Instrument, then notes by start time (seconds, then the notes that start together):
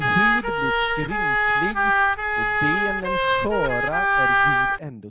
oboe
0.00 G#4
0.43 A#4
1.09 G#4
1.74 G4
2.17 G#4
3.03 C5
3.50 A#4
3.68 G#4
3.91 G4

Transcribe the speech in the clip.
hud blir skrynklig och benen sköra är Gud ändå